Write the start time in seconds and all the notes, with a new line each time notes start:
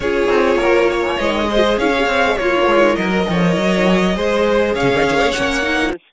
0.00 C#4 F4 G#4 C#5
0.29 C4
0.56 A#3 A#4
0.89 C#5
1.18 G#3 G#4 D#5
1.50 C5
1.77 C#4 C#5 F5
2.06 C4
2.37 A#3 F4 A#4 C#5
2.66 G#3
2.95 F#3 A#4 D#5
3.28 F3 C#5
3.56 F#3
4.15 G#3 G#4 C5
4.74 C#4 C#5 F5
5.32 A#3 C#4 F#5
5.62 D#4